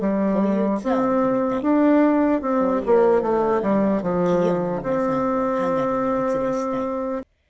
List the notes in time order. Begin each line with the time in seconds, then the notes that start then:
0.00 G3
0.83 C4
1.61 D4
2.41 C4
2.85 A#3
3.21 A3
3.62 G3
4.02 F3
4.82 C4